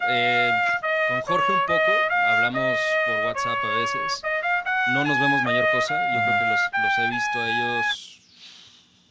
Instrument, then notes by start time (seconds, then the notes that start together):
trumpet
0.00 F5
0.82 D#5
1.26 C#5
1.67 D#5
2.09 F5
2.53 D#5
3.34 C#5
4.23 D#5
4.42 F5
4.65 F#5
5.04 G#5
5.45 D#5
5.87 F5
6.72 G5
7.11 G#5